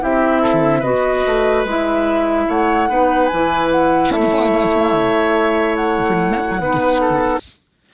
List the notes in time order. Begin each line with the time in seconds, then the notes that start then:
0.00 C4 E4 G4 E5
0.41 A4
0.79 B3 F#4 B4 D#5
1.26 A3
1.64 G#3 E4 E5
2.48 A3 C#5 F#5
2.89 B3 D#4 B4
3.26 E3 G#5
3.34 E4
3.71 F#5
4.11 A3 C#5 E5
5.75 F#5
6.59 B3 D#4 B4
7.00 A4